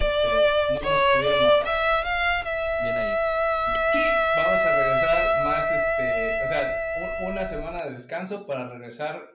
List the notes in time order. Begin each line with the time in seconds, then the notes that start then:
0.00 D5
0.83 C#5
1.22 D5
1.64 E5
2.04 F5
2.44 E5